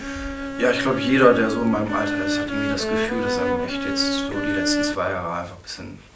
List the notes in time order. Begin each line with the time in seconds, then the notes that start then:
0.00 C#4
1.87 D4
2.48 C#4
2.78 A3
3.08 B3
3.69 C#4
4.33 D4